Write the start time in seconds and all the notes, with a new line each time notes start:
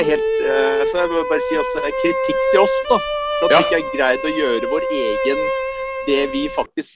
0.00 A4
0.96 B4
1.89 C5
2.84 D5
3.78 C5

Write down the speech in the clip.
er helt, uh, så jeg må bare si også kritikk til oss, da. For at ja. vi ikke har greid å gjøre vår egen Det vi faktisk